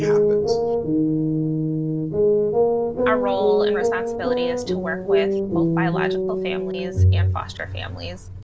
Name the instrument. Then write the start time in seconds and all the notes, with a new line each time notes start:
tuba
0.00 G#3
0.45 A#3
0.84 D#3
2.12 G#3
2.52 A#3
2.96 B3
3.37 G#3
3.80 A#3
4.23 B3
4.67 F#3
5.06 G3
5.51 E3
5.92 F#3
6.94 F#2